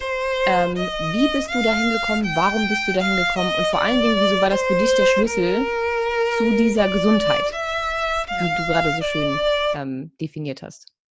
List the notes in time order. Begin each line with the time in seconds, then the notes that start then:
0.00 C5
0.75 D#5
1.47 F5
2.23 G5
3.00 F5
3.35 D#5
3.73 D5
4.50 C5
5.25 A#4
6.76 D5
7.52 E5
8.27 F5
9.00 D5